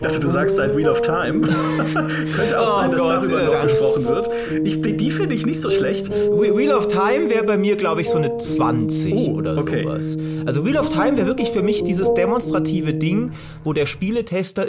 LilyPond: \new Staff \with { instrumentName = "tuba" } { \time 4/4 \tempo 4 = 145 dis8 f8 g8 gis8 ais4 dis4~ | dis4.~ dis16 ais4 c'4~ c'16~ | c'16 ais8 a4 ais4 dis4~ dis16~ | dis4.~ dis16 g4 gis4~ gis16~ |
gis2.~ gis8 ais8~ | ais8 dis2.~ dis8~ | dis2 dis'8 d'8 c'8 ais8 | gis8 f8 ais4 dis2 | }